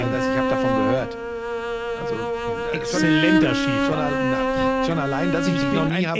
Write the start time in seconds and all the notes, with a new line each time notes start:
0.00 C4
0.98 A#3
2.95 D#4
3.45 C#4
3.93 C4
4.91 C#4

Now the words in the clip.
aber das, ich habe davon gehört. Also äh, schon, exzellenter schon, Skifahrer. al- na, schon allein, dass ich, ich dich bin noch nie ein habe.